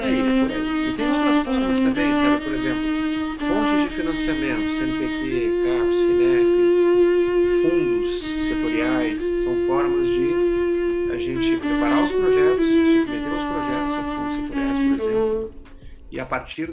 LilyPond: \new Staff \with { instrumentName = "viola" } { \time 4/4 \tempo 4 = 124 c'4 dis'4 d'4 c'4 | d'4 dis'2 d'4 | dis'2. f'4~ | f'1~ |
f'4 dis'2 f'4~ | f'2.~ f'8 e'8 | d'4 fis'4 e'4 d'4~ | d'2 cis'4 a4 | }